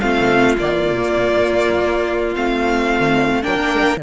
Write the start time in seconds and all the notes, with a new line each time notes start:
0.00 A3 C4 F4 F5
0.58 A#3 D5
2.35 A3 C4 F5
3.42 A#3 D4 A#4 G5